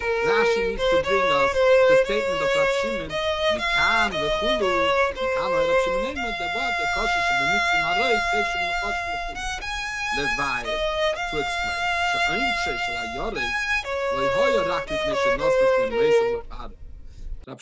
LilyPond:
\new Staff \with { instrumentName = "violin" } { \time 4/4 \tempo 4 = 117 ais'4. c''8 cis''4 c''4 | cis''2 dis''4 f''4 | dis''4 cis''4 c''2 | f''1~ |
f''2~ f''16 fis''8 gis''4~ gis''16~ | gis''8. dis''4 f''2~ f''16~ | f''2 gis''4 cis''4~ | cis''4 dis''8 cis''8 c''4 ais'4 | }